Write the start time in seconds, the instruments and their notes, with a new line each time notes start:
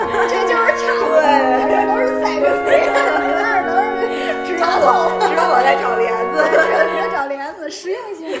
0.00 tuba A#3, trombone F4, horn A#4, trumpet C#5
1.22 tuba C4, trombone D#4, horn G#4, trumpet D#5
2.39 tuba C#4, trombone C#4, trumpet F5
3.61 tuba A#3, horn F#4, trumpet F#5
4.79 tuba F#3, trombone F#4, horn A#4
6.02 trumpet C#5
6.60 trombone E4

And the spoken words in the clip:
这就是差别。我 这都是 sexy，你那儿都是只有我只有我在找帘子。只有你在找帘子，实用性。